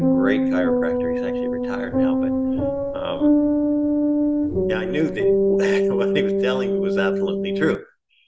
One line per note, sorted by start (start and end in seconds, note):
0.00 0.63 C4
0.63 1.92 B3
1.93 2.57 C4
2.57 3.19 C#4
3.19 4.48 D4
4.54 5.18 F#3
5.19 7.75 G3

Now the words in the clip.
great chiropractor. He's actually retired now, but um, yeah, I knew that what he was telling me was absolutely true.